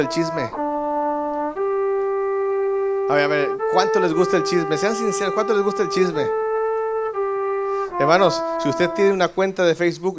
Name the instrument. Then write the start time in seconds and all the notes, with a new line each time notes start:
trombone
0.00 E4
0.55 D4
1.55 G4
3.58 A4
4.10 G4
6.12 A4
7.13 G4
7.90 F4
8.14 E4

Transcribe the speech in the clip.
el chisme? A ver, a ver, ¿cuánto les gusta el chisme? Sean sinceros, ¿cuánto les gusta el chisme? Hermanos, si usted tiene una cuenta de Facebook,